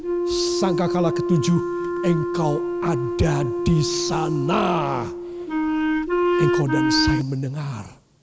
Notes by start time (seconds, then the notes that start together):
0.00 F4
5.47 D#4
6.06 F4
6.65 D#4